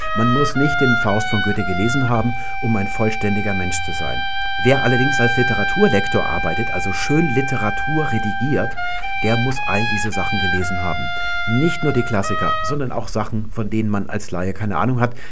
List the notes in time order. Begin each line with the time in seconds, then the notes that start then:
0.00 D#5
0.54 F5
1.07 F#5
1.57 F5
2.13 G5
8.76 F5
9.01 G5
9.55 G#5
10.12 G5
10.60 F5
12.22 D#5